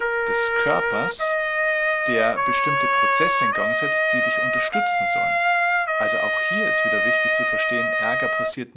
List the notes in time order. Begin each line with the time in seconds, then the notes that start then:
0.00 A#4
1.19 D#5
2.35 C#5
3.51 D#5
4.72 F5
5.86 D#5